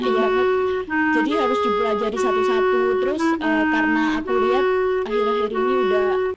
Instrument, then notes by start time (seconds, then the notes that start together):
clarinet
0.00 F#4
0.87 D#4
1.28 G#4
2.13 F#4
3.16 E4
3.38 D#4
4.24 F#4
5.06 G#4
5.51 F#4